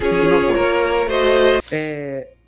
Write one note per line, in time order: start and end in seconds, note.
0.00 0.55 C#4
0.00 1.08 F4
0.00 0.54 G#4
0.00 1.10 C#5
0.54 1.06 A#3
0.54 1.08 A#4
1.06 1.60 A3
1.06 1.60 F#4
1.06 1.60 C5
1.06 1.60 D#5